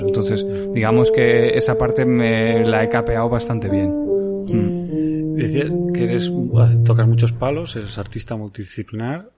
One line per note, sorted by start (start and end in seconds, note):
0.00 0.81 G3
0.87 2.46 A3
2.46 3.67 A#3
3.67 4.05 D4
4.05 4.46 G3
4.48 4.88 F3
4.88 5.68 D#3
5.68 6.49 F3
6.52 7.33 A#2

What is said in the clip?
Entonces, digamos que esa parte me la he capeado bastante bien. Mm. Decía que eres, tocas muchos palos, eres artista multidisciplinar.